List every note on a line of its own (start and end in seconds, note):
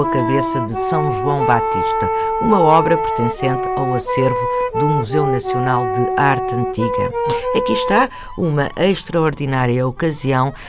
0.01 0.68 E4
0.70 1.37 F#4
1.37 3.35 A4
3.35 4.02 F#4
4.05 4.70 B4
4.70 5.04 A4
5.07 5.40 G4
5.40 6.75 F#4
6.76 7.10 B4
7.10 7.40 A#4
7.40 8.08 B4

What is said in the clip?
a cabeça de São João Batista, uma obra pertencente ao acervo do Museu Nacional de Arte Antiga. Aqui está uma extraordinária ocasião